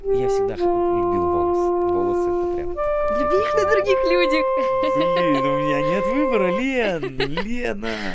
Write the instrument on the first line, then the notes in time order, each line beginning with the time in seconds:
saxophone
0.00 G4
0.52 F4
2.74 D5
3.85 C5